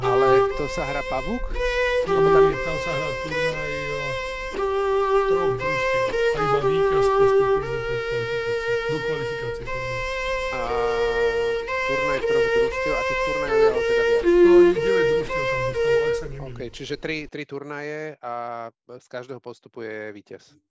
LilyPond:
\new Staff \with { instrumentName = "viola" } { \time 4/4 \tempo 4 = 118 g'4 c''2 b'4 | g'4 c''4. b'8 c''4~ | c''4 g'2 c''4 | ais'8 gis'8 g'2 ais'4~ |
ais'2. c''4~ | c''4 ais'2 c''4 | ais'4 c''4. a'8 ais'4 | f'4 ais'4 c''4 ais'4 | }